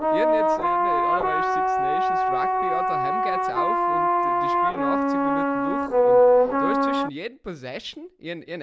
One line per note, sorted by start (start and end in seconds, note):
0.00 0.59 D#4
0.61 1.20 F4
1.22 3.55 F#4
3.55 4.73 F4
4.73 5.89 C#4
5.89 6.48 B3
6.51 7.09 C#4